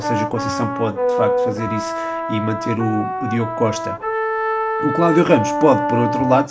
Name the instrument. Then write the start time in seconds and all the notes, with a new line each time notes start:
trombone
0.00 D4
0.34 C#4
0.94 B3
1.56 E4
2.79 F#4
3.38 E4
4.02 A4
5.26 D4